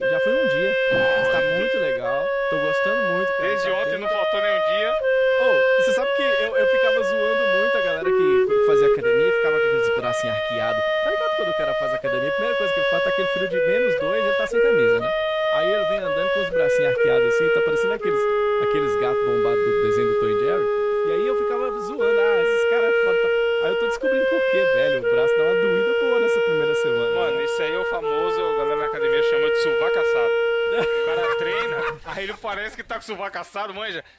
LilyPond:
\new Staff \with { instrumentName = "clarinet" } { \time 4/4 \tempo 4 = 60 c''2 cis''2 | dis''4 c''4 cis''8 c''8 cis''4 | fis'8 gis'8 ais'4 dis''2 | cis''4. b'8 cis''8 ais'8 dis''4 |
cis''8 b'8 ais'4 gis'2~ | gis'2 ais'2 | c''4 ais'2. | a'4 ais'2. | }